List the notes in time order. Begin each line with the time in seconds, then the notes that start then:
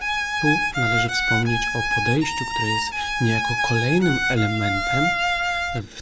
0.00 G#5
0.73 F5
1.08 F#5
1.46 G#5
2.20 A#5
2.91 G#5
4.01 F#5
4.36 F5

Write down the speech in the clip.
Tu należy wspomnieć o podejściu, które jest niejako kolejnym elementem w